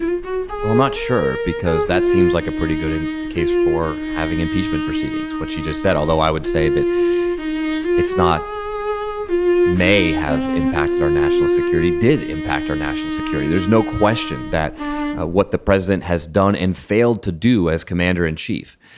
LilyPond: \new Staff \with { instrumentName = "viola" } { \time 4/4 \tempo 4 = 126 f'8 fis'8 gis'4 ais'4. gis'8 | f'4 dis'2 f'4 | dis'1~ | dis'4. f'2 dis'8~ |
dis'8 f'8 fis'8 gis'2 f'8~ | f'8 dis'4 c'4 f'4.~ | f'4. dis'2~ dis'8~ | dis'2. d'4 | }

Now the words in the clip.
Well, I'm not sure because that seems like a pretty good case for having impeachment proceedings, what she just said. Although I would say that it's not may have impacted our national security, did impact our national security. There's no question that uh, what the president has done and failed to do as commander in chief,